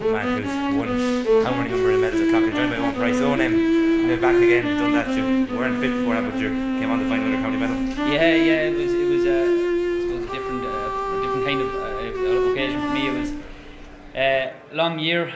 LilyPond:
\new Staff \with { instrumentName = "viola" } { \time 4/4 \tempo 4 = 143 a8 b8 cis'4 b4 a8 cis'8 | fis'4 e'4 d'8 cis'8 b4 | e'2 f'4 d'4 | c'4 b2 c'4~ |
c'2. d'8 e'8~ | e'8 f'2.~ f'8~ | f'8 g'2.~ g'8~ | g'4 fis'4 d'2 | }